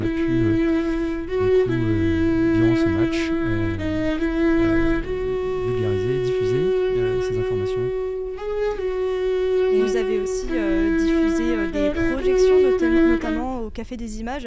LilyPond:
\new Staff \with { instrumentName = "viola" } { \time 4/4 \tempo 4 = 143 e'2. fis'4 | e'1~ | e'4 dis'4 e'2 | fis'1~ |
fis'1 | gis'4 fis'2.~ | fis'4 e'2. | d'8 e'8 fis'4. e'4 dis'8 | }